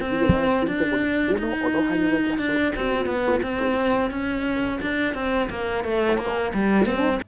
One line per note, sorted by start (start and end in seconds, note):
0.00 0.67 C4
0.67 1.36 D4
1.38 2.38 D#4
2.38 2.72 D4
2.75 3.06 C4
3.06 3.40 B3
3.42 4.10 C4
4.10 4.79 C#4
4.81 5.14 D4
5.14 5.49 C4
5.50 5.84 A#3
5.84 6.18 A3
6.18 6.52 A#3
6.53 6.86 G3
6.86 7.20 C4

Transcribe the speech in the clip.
aquí llegaban siempre con uno o dos años de atraso el producto en sí No, como todo, pues, como todo. Pero